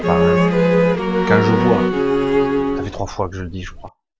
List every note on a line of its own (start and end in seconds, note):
0.00 0.97 F3
0.00 0.95 G#3
0.00 0.96 G#4
0.00 0.50 C#5
0.51 0.97 B4
0.95 1.92 F#3
0.95 1.43 A#3
0.95 2.88 F#4
0.95 1.90 A#4
1.44 1.92 B3
1.90 2.87 C#3
1.90 2.87 C#4
1.90 2.86 G#4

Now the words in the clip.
pas. Hein. Quand je vois, ça fait trois fois que je le dis, je crois,